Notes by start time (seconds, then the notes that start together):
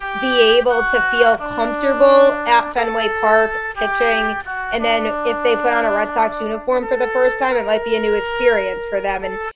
0.00 G4
0.69 F#4
1.39 D4
2.76 A4
3.75 G4
4.45 F#4
4.78 D4
6.81 A4
7.49 A#4
9.21 A4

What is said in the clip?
be able to feel comfortable at Fenway Park pitching and then if they put on a Red Sox uniform for the first time, it might be a new experience for them. And